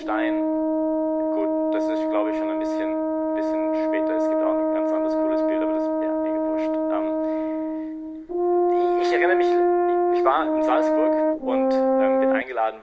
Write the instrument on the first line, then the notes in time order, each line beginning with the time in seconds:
horn
0.00 D#4
8.29 F4
10.34 D#4
11.39 C4